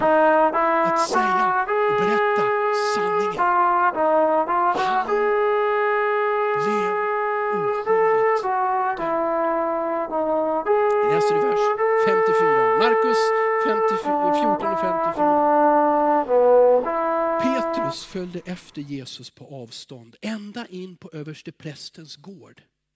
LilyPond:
\new Staff \with { instrumentName = "trombone" } { \time 4/4 \tempo 4 = 107 dis'4 e'4 fis'4 gis'4~ | gis'2 f'4 dis'4 | f'8 fis'8 gis'2.~ | gis'2 a'4 fis'4 |
e'2 dis'4 gis'4~ | gis'4 a'2.~ | a'4 d'4 e'4 d'4~ | d'4 b4 e'2 | }